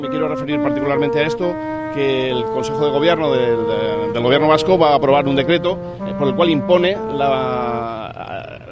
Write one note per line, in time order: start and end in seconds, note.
0.00 0.46 C4
0.49 0.91 D4
0.91 1.38 A#3
1.39 2.28 D#4
2.28 3.21 A3
3.23 4.15 A#3
4.16 5.07 D#3
5.07 5.97 F3
5.97 6.90 G3
6.92 7.83 A3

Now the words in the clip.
me quiero referir particularmente a esto, que el Consejo de Gobierno del, Gobierno vasco va a aprobar un decreto eh, por el cual impone la,